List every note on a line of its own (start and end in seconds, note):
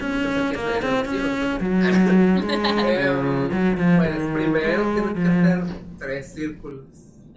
0.00 0.54 C#4
0.54 0.81 A#3
0.81 1.05 C4
1.05 1.59 C#4
1.60 2.40 F#3
2.40 2.95 G#3
2.96 3.50 C#3
3.52 3.77 F#3
3.77 4.04 F3
4.06 4.61 D#3
4.63 5.15 G#3
5.15 5.69 F3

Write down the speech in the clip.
Entonces aquí en Hermosillo no se puede jugar. Em, pues primero tienes que hacer tres círculos